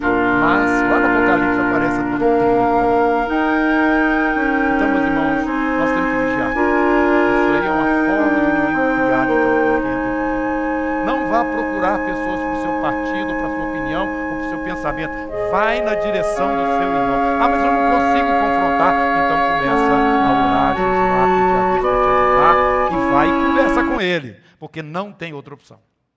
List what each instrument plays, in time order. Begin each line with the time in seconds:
0.00 bassoon A#2, clarinet D4, oboe F4, flute A#4
2.18 bassoon A#3, oboe A#4, flute F5
3.26 clarinet D#4, bassoon D#4, flute G5
4.35 bassoon C#4
5.44 bassoon C4, oboe C5, flute G#5
6.53 bassoon D4, clarinet F4, oboe A#4
7.61 bassoon D#4, clarinet D#4, flute G5
8.16 bassoon D4
8.72 bassoon C4, oboe C5
9.27 bassoon A#3
9.80 bassoon G#3, flute G#5
15.28 clarinet G#4, flute D#5
16.34 bassoon C#4, oboe C#5, flute F5
19.63 bassoon A3, clarinet C#4, flute F#5
20.19 bassoon G#3
20.72 bassoon F#3, clarinet F#4, flute A5
21.80 bassoon B3, oboe D5, flute G#5
22.89 bassoon C#4, clarinet E4, oboe C#5